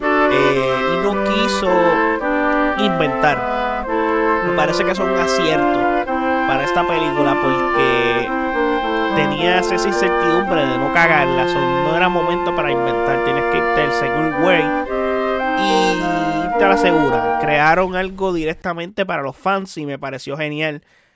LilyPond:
<<
  \new Staff \with { instrumentName = "flute" } { \time 4/4 \tempo 4 = 109 d''4 e''4 d''4 c''4 | d''4 e''2 c''4~ | c''8 d''8 e''4 f''4 g''4 | a''2 g''2~ |
g''4 f''8 g''2~ g''8 | a''2. f''4~ | f''2 g''4 dis''4 | g''4 f''2 g''4 | }
  \new Staff \with { instrumentName = "oboe" } { \time 4/4 a'8 b'8 c''4 b'4 a'4 | g'4. a'8 b'4 a'4~ | a'8 b'8 c''4. b'8 c''4~ | c''4 d''2 c''4~ |
c''2 d''4 c''4~ | c''2. d''4~ | d''2. c''4~ | c''2 ais'2 | }
  \new Staff \with { instrumentName = "clarinet" } { \time 4/4 fis'4 g'2 e'4 | d'4 c'4 b4 e'4 | f'4 g'4 f'4 e'4 | f'2. e'8 d'8 |
e'4 f'2 e'4 | f'1~ | f'2 d'4 g'4 | dis'2 d'4 ais4 | }
  \new Staff \with { instrumentName = "bassoon" } { \time 4/4 d'4 c'4 g4 a4 | b4 c'4 gis4 a4 | f4 c'4 d'4 c'4 | f'8 e'8 d'8 c'8 ais4 c'8 ais8 |
a8 g8 a4 ais4 c'4 | f2. ais4~ | ais2 b4 c'4~ | c'8 ais8 gis4 ais4 dis4 | }
>>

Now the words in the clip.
eh, y no quiso inventar me parece que es un acierto para esta película porque tenías esa incertidumbre de no cagarla. no era momento para inventar. Tenías que irte el seguro way y te la segura. Crearon algo directamente para los fans y me pareció genial.